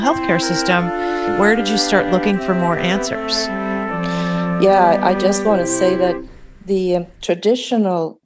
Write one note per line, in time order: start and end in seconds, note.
0.00 0.79 C4
0.00 0.77 E4
0.00 0.42 C5
0.00 0.77 G5
0.42 0.76 A#4
0.76 1.56 D4
0.76 1.55 F4
0.76 1.54 A4
0.76 2.33 F5
1.55 2.33 B3
1.55 2.34 D4
1.55 3.11 G4
2.33 2.72 C4
2.33 4.67 C4
2.33 3.89 E5
2.74 3.11 B3
3.11 3.48 A3
3.11 4.67 A4
3.48 3.87 G3
3.89 4.69 F3
3.89 5.45 D5
4.67 5.47 G3
4.67 5.46 B3
4.67 6.23 G4
5.46 6.26 C3
5.46 6.24 E4
5.46 6.24 C5